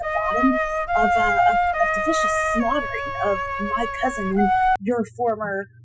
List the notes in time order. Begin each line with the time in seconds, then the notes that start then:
0.01 D#5
0.87 F5
1.73 D#5
2.59 C#5
4.35 F#5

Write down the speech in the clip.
the bottom of, uh, of, of the vicious slaughtering of my cousin and your former